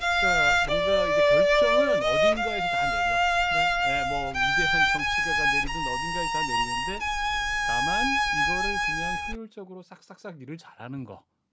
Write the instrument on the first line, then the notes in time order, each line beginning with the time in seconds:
violin
0.00 F5
0.68 D5
2.01 D#5
2.36 F5
4.33 G5
4.98 G#5
5.67 A#5
6.99 G#5